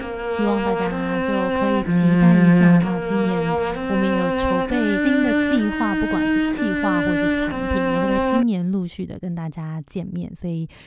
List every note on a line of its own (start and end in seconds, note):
0.00 0.90 A#3
0.90 1.84 C4
1.86 2.80 F3
2.83 3.75 A#3
3.75 4.68 C4
4.69 5.59 D4
5.59 6.53 D#4
6.57 7.50 D4
7.50 8.43 C4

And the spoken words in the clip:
希望大家就可以期待一下。那今年我们也有筹备新的计划，不管是企划或是产品，也会在今年陆续的跟大家见面，所以